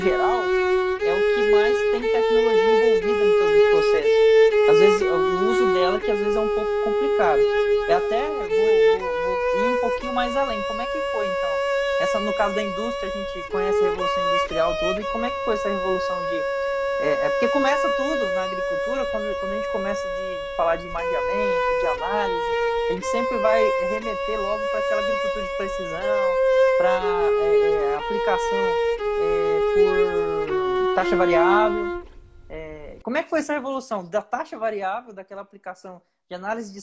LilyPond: \new Staff \with { instrumentName = "violin" } { \time 4/4 \tempo 4 = 60 fis'4 gis'4 a'4 gis'4 | a'8 gis'8 fis'4 gis'2~ | gis'8 a'8 b'4 cis''2~ | cis''4. gis'8 cis''8 dis''8 cis''4~ |
cis''1~ | cis''4 b'4 ais'4 c''4 | cis''2 c''4 gis'4 | ais'4 gis'4. fis'8 f'4 | }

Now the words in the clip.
geral, é o que mais tem tecnologia envolvida em todos os processos. Às vezes, o uso dela que às vezes é um pouco complicado. É até, vou, vou, vou ir um pouquinho mais além. Como é que foi, então? Essa, no caso da indústria, a gente conhece a revolução industrial toda. E como é que foi essa revolução de... É, é porque começa tudo na agricultura, quando, quando a gente começa de, de falar de imagiamento, de análise, a gente sempre vai remeter logo para aquela agricultura de precisão, para é, é, aplicação é, por taxa variável. É, como é que foi essa revolução da taxa variável, daquela aplicação de análise de